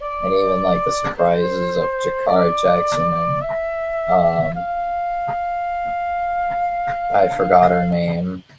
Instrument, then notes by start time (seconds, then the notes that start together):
flute
0.00 D5
1.17 C5
2.27 D5
3.40 E5
4.54 F5